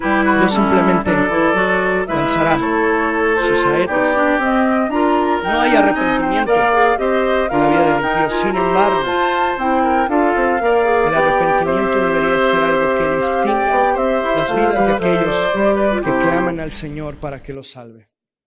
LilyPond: <<
  \new Staff \with { instrumentName = "flute" } { \time 4/4 \tempo 4 = 116 b'4 a'4 d''2 | e''4 cis''4. c''4 d''8~ | d''8 dis''4 ais''4 g''4 gis''8 | g''8 f''4 dis''4 f''4 g''8 |
gis''8 ais''4 a''4 g''4 f''8~ | f''4. g''4 e''4.~ | e''4. f''8 g''4 e''4 | f''4 e''8 d''4. c''4 | }
  \new Staff \with { instrumentName = "oboe" } { \time 4/4 g'8 fis'8 e'4 a'2 | b'4 a'2~ a'8 g'8~ | g'4. ais'2 dis''8 | c''8 d''4 c''4 ais'4.~ |
ais'8 c''2~ c''8 ais'8 a'8~ | a'8 d''2 c''4.~ | c''2 d''4 c''4~ | c''8 b'8 c''4. b'8 g'4 | }
  \new Staff \with { instrumentName = "clarinet" } { \time 4/4 e'4 cis'4 d'8 e'8 fis'4 | e'2~ e'8 f'4 dis'8 | d'8 c'4 f'4 dis'4.~ | dis'8 ais'8 gis'8 g'4 f'4 dis'8 |
f'8 g'4 f'4 e'4 f'8~ | f'8 ais'8 gis'8 g'2~ g'8~ | g'1 | f'8 g'8 a'4 g'8. f'16 e'4 | }
  \new Staff \with { instrumentName = "bassoon" } { \time 4/4 g2 fis8 e8 fis4 | gis4 a2~ a8 b8~ | b8 c'4 d'4 dis'8 d'8 c'8~ | c'8 ais4 c'4 d'4 dis'8~ |
dis'8 e'4 f'4 c'4 d'8 | c'8 ais4 b4 c'4.~ | c'2~ c'8 b8 c'8 e'8 | a8 g8 f4 g4 c4 | }
>>